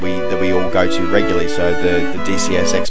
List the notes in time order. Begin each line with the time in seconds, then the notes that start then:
0.00 B3 F#4 B4 D5
0.70 C#4 E4 E5
1.08 A4
1.41 D4 F#5
1.79 C#4
2.14 G#3 B3 B4 E5
2.50 D5